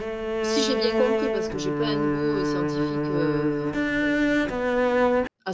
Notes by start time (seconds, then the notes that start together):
0.00 A3
1.52 D3
3.74 D4
4.49 B3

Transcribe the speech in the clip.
si j'ai bien compris, parce que j'ai pas un niveau scientifique euh, à